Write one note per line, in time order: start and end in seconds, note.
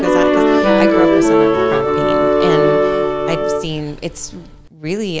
0.00 0.31 B3
0.00 0.65 D4
0.00 0.62 F#4
0.00 1.21 D5
0.31 0.62 A3
0.62 0.92 G3
0.62 1.54 E4
0.62 0.90 B4
0.90 1.21 E3
0.90 1.06 A4
1.08 1.23 G4
1.21 1.51 A3
1.21 3.68 A4
1.21 1.83 C#5
1.53 1.83 A2
1.53 1.69 F#4
1.70 1.83 G4
1.83 3.66 D3
1.83 3.65 F#4
1.83 3.64 D5